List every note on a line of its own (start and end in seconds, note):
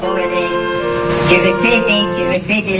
0.00 0.79 A3
0.00 2.18 F4
0.00 1.18 C5
0.00 0.79 C5
0.79 1.57 A#3
0.79 1.58 D5
1.18 1.97 A#4
1.57 2.35 F3
1.57 2.35 C5
1.97 2.35 A4
2.18 2.35 C4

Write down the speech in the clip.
jóvenes que respeten, que respeten